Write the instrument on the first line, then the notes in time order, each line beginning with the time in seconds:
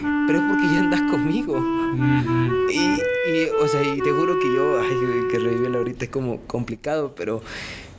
clarinet
0.00 D4
1.49 E4
1.97 D4
2.23 E4
2.46 F#4
2.73 D4
2.97 B4
3.48 A4
3.96 F#4